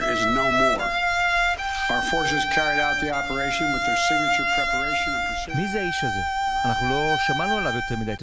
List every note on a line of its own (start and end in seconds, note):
0.00 0.78 E5
0.78 1.56 F5
1.58 3.12 G5
3.12 5.46 F5
5.49 8.18 G5